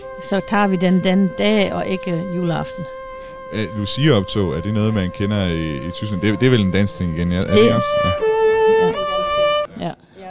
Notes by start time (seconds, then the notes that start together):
0.00 C5
7.47 D5
8.20 A4
8.93 D5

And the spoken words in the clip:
så tager vi den den dag, og ikke juleaften. Uh, Lucia-optog, er det noget, man kender i, i Tyskland? Det, det er vel en dansk ting igen, er det, det også? Ja. Ja. Det er en dansk ting. Ja.